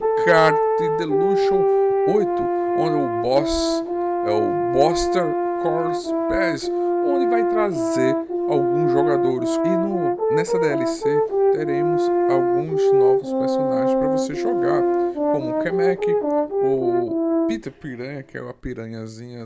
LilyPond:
\new Staff \with { instrumentName = "horn" } { \time 4/4 \tempo 4 = 109 a'2 g'2 | f'2 e'4 f'4~ | f'2. e'4 | f'2 e'4 f'4~ |
f'4 e'4 f'8 a'8 ais'8 e'8 | a'8 g'8 f'2 g'4 | c'2 f'4. d'8 | dis'8 g'8 gis'8 d'8 g'8 f'8 e'4 | }